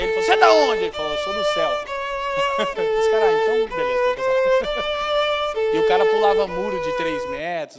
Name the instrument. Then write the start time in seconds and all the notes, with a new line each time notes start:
violin
0.00 A4
0.93 D5
1.86 C#5
2.75 A4
3.70 B4
4.17 C5
4.63 D5
5.54 A4
6.47 B4